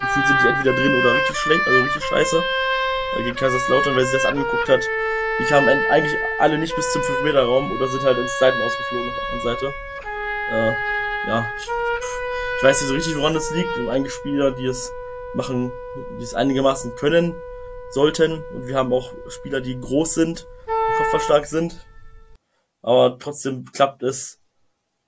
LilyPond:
\new Staff \with { instrumentName = "oboe" } { \time 4/4 \tempo 4 = 90 g'4 c''4 d''4 c''4~ | c''4 cis''4 c''8 ais'8 a'4~ | a'2 b'4 cis''4~ | cis''2. gis'4~ |
gis'4. ais'8 b'2 | ais'4 b'2.~ | b'1~ | b'2. a'4 | }